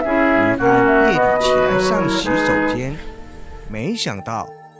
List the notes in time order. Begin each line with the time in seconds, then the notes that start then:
0.00 C#4 E4 G#4 E5
0.58 A#3 C#4 F#4 F#5
0.86 E5
1.10 B3 D#5
1.39 F#4 B4
1.67 F#3 C#5
1.93 E4 A#4
2.22 G#3 D#4 G#4 B4